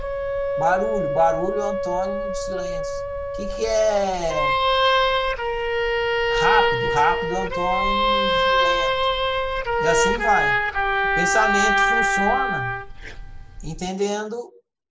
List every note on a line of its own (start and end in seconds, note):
0.00 4.29 C#5
4.29 5.36 C5
5.37 7.50 A#4
7.50 9.64 C5
9.65 10.18 A#4
10.18 10.72 G#4
10.73 12.88 G4